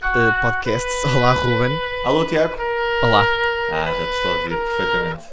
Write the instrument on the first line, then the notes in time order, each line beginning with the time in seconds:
oboe
0.01 F#4
0.65 B4
2.58 A#4
3.84 B4
4.50 A#4